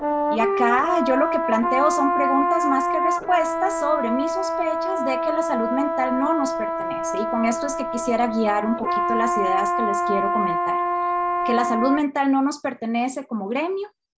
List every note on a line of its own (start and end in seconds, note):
0.00 0.39 D4
0.39 0.79 G4
0.82 1.62 E4
1.62 3.22 F4
3.22 8.82 E4
8.84 12.00 F4